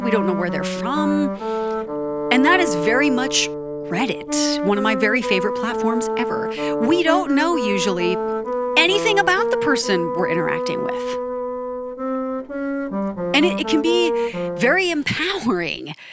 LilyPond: \new Staff \with { instrumentName = "bassoon" } { \time 4/4 \tempo 4 = 130 g4 fis4 g4 a4 | d1~ | d4~ d16 d'4 c'4 b8.~ | b16 a2 d4 d'8 cis'16~ |
cis'16 b4 a4 b4 e8.~ | e16 ais4 b2~ b8.~ | b2 c'4 cis'4 | g8 f8 g8 a8 ais4 f4 | }